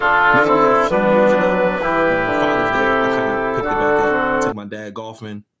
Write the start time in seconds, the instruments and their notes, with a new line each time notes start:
0.00 bassoon D3, trombone D4, oboe F4, clarinet A4
0.45 trombone C4, oboe E4
0.89 bassoon G3, trombone B3, oboe D4, clarinet B4
1.36 bassoon F#3
1.81 bassoon E3, trombone E4, oboe G4
2.25 bassoon D3
2.70 bassoon C3, clarinet A4
3.61 bassoon D3, trombone D4, oboe F#4
4.09 trombone C4